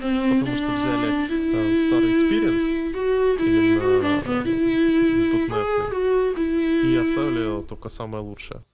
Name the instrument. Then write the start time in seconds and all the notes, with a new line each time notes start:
viola
0.00 C4
0.45 D4
1.29 E4
2.94 F#4
3.38 E4
3.80 F#4
4.01 D4
4.26 B3
4.45 E4
5.50 G#4
5.91 F#4
6.36 E4